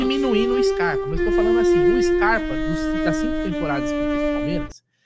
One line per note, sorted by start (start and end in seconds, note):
0.00 1.16 G4
1.16 2.33 F4
2.33 3.50 D#4
3.50 4.68 D4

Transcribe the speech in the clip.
diminuindo o Scarpa, mas estou falando assim: o Scarpa, dos- das cinco temporadas que ele fez pro Palmeiras,